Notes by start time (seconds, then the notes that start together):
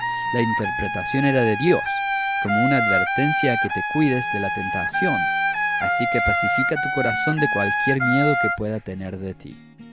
0.00 A#5
0.63 G#5
1.85 G5
2.47 F5
3.06 G5
3.68 G#5
4.92 G5
5.53 G#5
5.81 F5
6.74 F#5
7.36 G#5
7.99 F5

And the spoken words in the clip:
La interpretación era de Dios, como una advertencia a que te cuides de la tentación, así que pacifica tu corazón de cualquier miedo que pueda tener de ti.